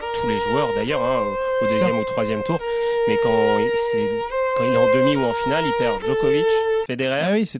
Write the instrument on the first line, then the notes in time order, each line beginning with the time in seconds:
violin
0.00 A#4
0.88 C5
2.59 A#4
4.30 C5
5.15 A#4
6.01 A4